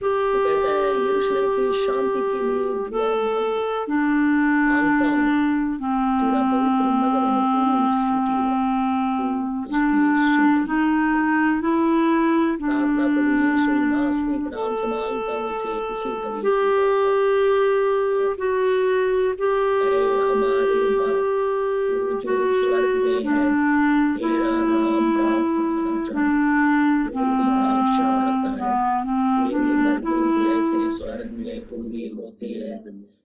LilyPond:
\new Staff \with { instrumentName = "clarinet" } { \time 4/4 \tempo 4 = 62 g'2. a'4 | d'2 c'2~ | c'2 d'4 dis'4 | e'4 d'2 a'4~ |
a'4 g'2 fis'4 | g'2. fis'4 | d'4 e'2 d'4 | c'4. b8 c'8 d'8 e'4 | }